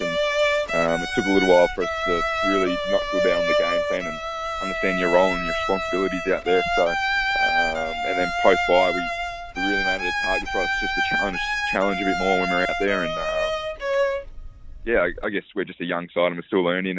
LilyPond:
\new Staff \with { instrumentName = "violin" } { \time 4/4 \tempo 4 = 135 d''4. e''8 fis''2 | e''2 d''2~ | d''4 e''2.~ | e''2~ e''8 f''4 g''8~ |
g''4. f''2~ f''8~ | f''4. g''4 gis''4 g''8~ | g''4. gis''4 f''4.~ | f''4 dis''2 cis''4 | }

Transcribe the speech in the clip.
And um, it took a little while for us to really knuckle down on the game plan and understand your role and your responsibilities out there. So, um, and then post bye, we we really made it a target for us just to challenge challenge a bit more when we're out there. And um, yeah, I, I guess we're just a young side and we're still learning.